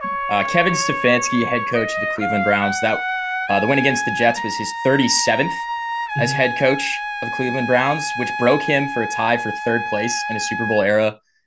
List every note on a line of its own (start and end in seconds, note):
0.00 1.73 C#5
1.73 2.17 D#5
2.19 2.60 F5
2.60 3.47 F#5
3.48 4.35 G#5
4.35 6.08 A#5
6.08 10.86 G#5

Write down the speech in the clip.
uh, Kevin Stefanski, head coach of the Cleveland Browns, that uh, the win against the Jets was his 37th mm-hmm. as head coach of Cleveland Browns, which broke him for a tie for third place in a Super Bowl era